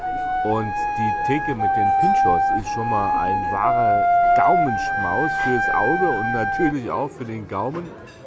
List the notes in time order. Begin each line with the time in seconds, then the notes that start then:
0.00 F#5
0.51 G#5
1.58 G5
2.63 G#5
3.63 F5
4.65 G5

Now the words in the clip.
Und die Theke mit den Pinchos ist schon mal ein wahrer Gaumenschmaus fürs Auge und natürlich auch für den Gaumen.